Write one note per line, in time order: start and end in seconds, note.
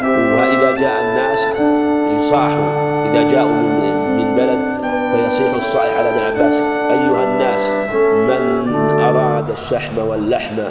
0.00 0.77 C4
0.00 0.79 G4
0.00 0.77 C5
0.00 0.76 E5
0.76 1.54 C#4
0.76 1.55 E4
0.76 4.80 A4
0.76 1.53 A5
1.54 5.57 D4
1.54 2.33 D4
1.54 4.81 F#5
2.33 3.08 D3
3.08 4.05 D4
4.05 4.82 C4
4.82 5.57 B3
4.82 5.60 B4
4.82 6.35 G5
5.57 6.34 C#4
5.57 6.33 E4
5.57 7.14 A4
6.33 7.87 D4
6.33 7.11 D4
6.33 7.12 F#5
7.11 7.87 G3
7.11 7.90 B4
7.11 8.65 E5
7.90 8.67 A3
7.90 8.68 C#4
7.90 8.26 A4
8.26 8.65 G4
8.65 9.43 D3
8.65 9.46 A3
8.65 9.44 F#4
8.65 9.42 D5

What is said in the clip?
وإذا جاء الناس صاحوا إذا جاءوا من بلد فيصيح الصائح على ابن عباس. أيها الناس من أراد الشحم واللحم